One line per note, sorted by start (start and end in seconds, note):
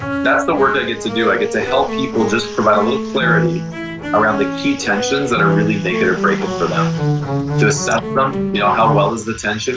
0.00 0.53 C#4
0.55 1.07 G#3
1.07 1.61 A#3
1.64 1.87 B3
1.87 2.14 A3
2.16 2.69 G#3
2.69 3.20 A3
3.20 3.72 E3
3.72 3.99 E4
4.02 4.26 D4
4.26 4.80 C#4
4.85 5.35 B3
5.35 5.88 E3
5.88 6.14 A3
6.14 6.41 G3
6.43 6.70 F#3
6.71 6.97 E3
6.97 7.23 D3
7.24 7.49 C#3
7.49 7.75 D3
7.77 8.01 F#3
8.01 8.28 A3
8.30 8.56 G3
8.56 8.82 F#3
8.82 9.09 D3